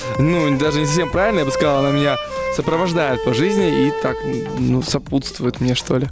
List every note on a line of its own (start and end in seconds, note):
0.00 0.56 C5
0.56 1.14 B4
1.17 1.74 C5
1.74 2.29 D5
2.29 2.58 C5
2.62 2.91 A#4
2.91 4.60 A4